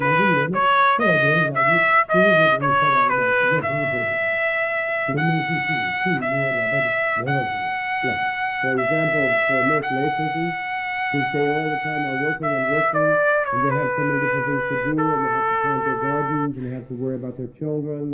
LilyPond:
\new Staff \with { instrumentName = "trumpet" } { \time 4/4 \tempo 4 = 116 b'4 cis''4 dis''4 e''4 | dis''4 cis''4 b'4 e''4~ | e''2 fis''2 | e''2 fis''2~ |
fis''4 e''2 fis''4~ | fis''1 | e''4 d''4 cis''8 b'4.~ | b'4 a'2. | }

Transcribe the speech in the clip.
māngbō yō na chī chī yīwā rā bā tī mē bā sū wā Yes. For example, for most lay persons, since they all the time are working and working, and they have so many different things to do, and they have to plant their gardens, and they have to worry about their children,